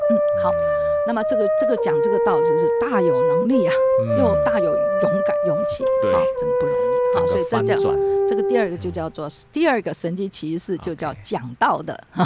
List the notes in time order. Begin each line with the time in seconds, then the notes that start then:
0.00 D5
1.19 D#5
1.76 A#4
2.90 B4
3.50 C5
4.06 D5
5.80 C5
6.35 B4
7.55 G4